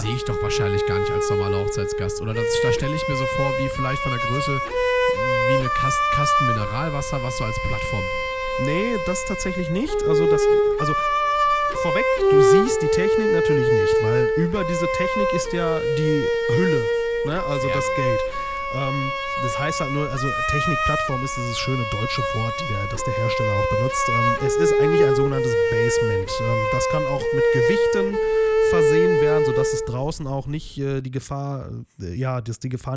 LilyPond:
\new Staff \with { instrumentName = "viola" } { \time 4/4 \tempo 4 = 64 gis'2~ gis'8 ais'8 c''4 | cis''4 b'8 c''8 d''4 c''4~ | c''2~ c''8 gis'4 d''8~ | d''8 c''8 g'8 a'2 c''8~ |
c''8 ais'2 c''4 cis''8~ | cis''4. dis''4 cis''4.~ | cis''8 c''4 cis''8 gis'4 ais'4 | c''4 ais'4 a'2 | }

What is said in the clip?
sehe ich doch wahrscheinlich gar nicht als normaler Hochzeitsgast. Oder das, da stelle ich mir so vor, wie vielleicht von der Größe wie eine Kast, Kasten Mineralwasser, was so als Plattform dient. Nee, das tatsächlich nicht. Also, das, also vorweg, du siehst die Technik natürlich nicht, weil über diese Technik ist ja die Hülle Ne? Also Sehr das gut. Gate. Ähm, das heißt halt nur, also Technikplattform ist dieses schöne deutsche Wort, der, das der Hersteller auch benutzt. Ähm, es ist eigentlich ein sogenanntes Basement. Ähm, das kann auch mit Gewichten versehen werden, sodass es draußen auch nicht äh, die Gefahr, äh, ja, dass die Gefahr